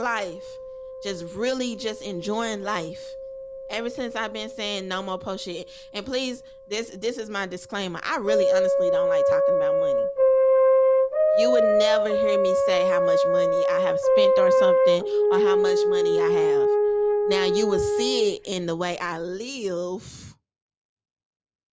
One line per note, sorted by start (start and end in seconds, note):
0.00 8.23 C5
8.24 10.16 C#5
10.16 11.12 C5
11.12 12.09 D#5
12.09 14.02 C#5
14.02 14.99 C5
15.00 18.38 G#4